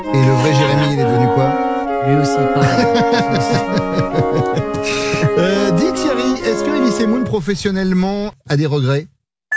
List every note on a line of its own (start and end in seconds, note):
0.00 0.94 G#3
0.00 0.91 D#4
0.00 0.93 C5
0.00 0.95 G#5
0.94 1.39 A#3
0.94 5.50 C#4
0.94 1.87 A#4
0.94 1.84 F#5
1.39 1.84 C4
1.84 2.29 C#4
1.84 2.73 G#4
1.84 3.66 F5
2.32 2.77 C4
2.73 3.23 A#3
2.73 4.10 A#4
3.23 3.66 G#3
3.66 4.11 F#3
3.66 4.09 D#5
4.09 4.57 D#3
4.09 4.56 F#4
4.09 4.32 F5
4.35 4.55 F#5
4.55 5.93 G#4
4.55 6.37 D#5
4.62 5.47 G#3
5.47 6.38 G#2
5.47 6.41 C4
5.94 6.38 F#4
6.38 7.30 C#3
6.38 7.33 G#3
6.38 7.29 F4
6.38 7.33 C#5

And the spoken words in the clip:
Et le vrai Jérémy, il est devenu quoi? Lui aussi, pareil. Euh, Dis Thierry, est-ce que Elie Semoun professionnellement a des regrets?